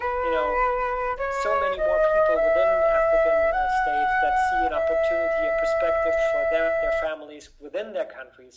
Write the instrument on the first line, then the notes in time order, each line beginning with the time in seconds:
flute
0.00 B4
1.17 C#5
1.76 D#5
2.35 E5
3.51 F#5
4.72 E5